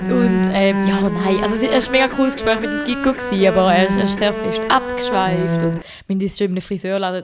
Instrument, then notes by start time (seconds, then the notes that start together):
cello
0.00 F#3
0.53 G3
1.05 G#3
1.56 A3
1.85 B3
2.11 C#4
2.37 A3
2.62 D4
2.88 C#4
3.16 B3
3.38 A3
3.64 G3
4.20 A3
4.71 B3
5.25 E3